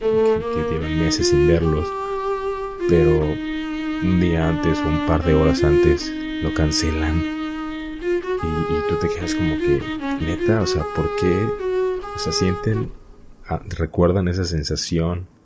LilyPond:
\new Staff \with { instrumentName = "viola" } { \time 4/4 \tempo 4 = 150 a4 ais4 dis'4 f'4 | g'2. f'4 | dis'2. d'4~ | d'4 c'4 f'4 dis'4~ |
dis'1 | f'8 fis'8 gis'2 dis'4 | f'8 dis'8 cis'8 dis'8 f'8 fis'8 gis'4~ | gis'4 fis'4 gis'4.~ gis'16 fis'16 | }